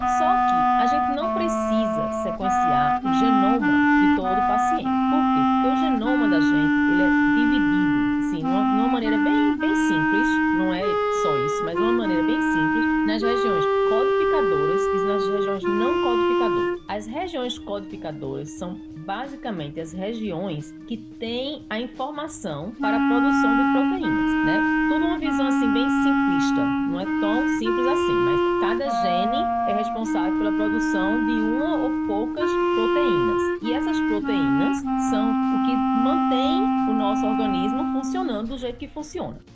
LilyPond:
\new Staff \with { instrumentName = "clarinet" } { \time 4/4 \tempo 4 = 50 b4 a4 b8 c'8 d'8 b8 | c'4 d'2 c'8 d'8 | dis'4 gis'8. f'16 dis'4 g'4~ | g'4 f'4 dis'2~ |
dis'2. cis'4 | dis'4 cis'4. dis'8 f'4 | ais4 dis'2 f'4 | dis'8 cis'8 c'2. | }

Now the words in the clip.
Só que a gente não precisa sequenciar o genoma de todo o paciente. Por quê? Porque o genoma da gente, ele é dividido, assim, numa, numa maneira bem, bem simples, não é só isso, mas uma maneira bem simples, nas regiões código codificadoras e nas regiões não codificadoras. As regiões codificadoras são basicamente as regiões que têm a informação para a produção de proteínas, né? Tudo uma visão assim bem simplista, não é tão simples assim, mas cada gene é responsável pela produção de uma ou poucas proteínas. E essas proteínas são o que mantém o nosso organismo funcionando do jeito que funciona.